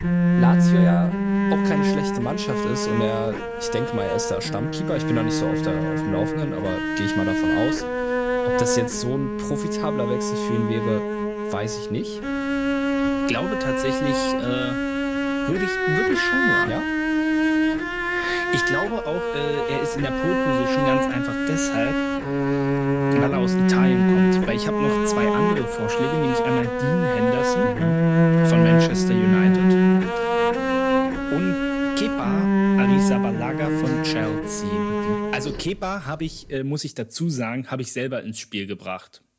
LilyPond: \new Staff \with { instrumentName = "cello" } { \time 4/4 \tempo 4 = 54 f4 g4 gis4 ais4 | dis2 dis'4 b4 | gis2. cis'4 | c'4 cis'4 fis'8 f'8 dis'4 |
f'4 ais4 c'4 cis'4 | cis4 fis4 gis4 ais4 | b4 e4 fis4 ais8 c'8 | cis'4 g4 dis4 gis4 | }